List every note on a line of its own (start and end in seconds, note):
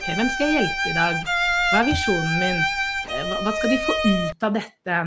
0.00 1.24 G5
1.26 1.82 F5
1.82 3.05 G5
3.08 4.32 D#5